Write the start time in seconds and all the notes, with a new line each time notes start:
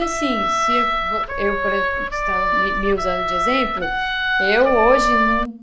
0.00 E5
1.28 C#5
2.10 D5
2.97 E5
3.81 F#5
4.64 D5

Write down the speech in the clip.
assim, se eu, por estar me usando de exemplo eu hoje não,